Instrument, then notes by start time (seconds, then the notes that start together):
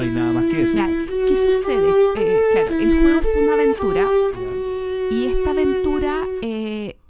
viola
0.00 E4
1.08 F#4
1.63 G4
2.16 A4
2.68 E4
3.23 A4
3.77 G4
4.34 F#4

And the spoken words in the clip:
Eh, hay nada más que eso. ¿Qué sucede? Eh, claro, el juego es una aventura y esta aventura eh,